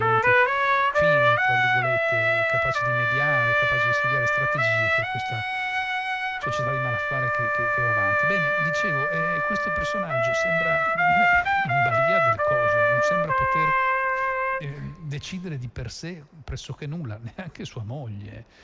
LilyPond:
\new Staff \with { instrumentName = "trumpet" } { \time 4/4 \tempo 4 = 131 a'8 b'8 cis''4 d''4 fis''4 | e''2 d''2~ | d''2 e''4 fis''4~ | fis''2 d''2~ |
d''1~ | d''2 e''2 | f''4 g''8 f''8 e''4 d''4~ | d''4 c''2. | }